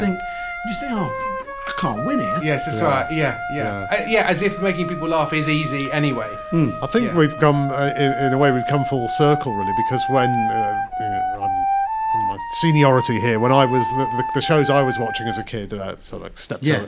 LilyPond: \new Staff \with { instrumentName = "flute" } { \time 4/4 \tempo 4 = 124 f''2 c''4 cis''4 | dis''4 f''2.~ | f''4 dis''2.~ | dis''2.~ dis''8 f''8~ |
f''2~ f''8 fis''4 a''8~ | a''8 g''2 fis''4 g''8~ | g''8 a''4 ais''2 a''8~ | a''4.~ a''16 g''2~ g''16 | }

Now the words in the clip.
think, you just think, oh, I can't win here. Yes, that's right. Yeah, yeah, yeah. Uh, yeah, as if making people laugh is easy anyway. I think Yeah. we've come uh, in, in a way we've come full circle really because when uh, you know, I'm my seniority here when I was the, the, the shows I was watching as a kid uh, so like Steptoe, Yeah.